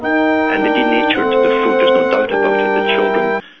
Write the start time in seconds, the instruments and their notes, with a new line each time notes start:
0.00 trombone D#4, tuba D#4, horn A#4, trumpet G5
0.59 trombone D4
1.13 tuba A3, trombone C4, horn C5, trumpet F#5
2.27 tuba G3, trombone D4, horn A#4, trumpet G5
2.84 trombone E4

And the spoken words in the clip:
And they denatured the food, there's no doubt about it. The children